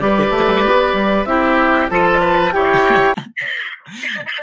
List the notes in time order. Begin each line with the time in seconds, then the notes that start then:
0.00 G3 G4 B4 D5
0.30 A3
0.65 B3
0.93 G3
1.24 C4 E4 G4 E5
1.89 F3 F4 A4 A5
2.21 B4
2.51 E4 G4 C#5 G5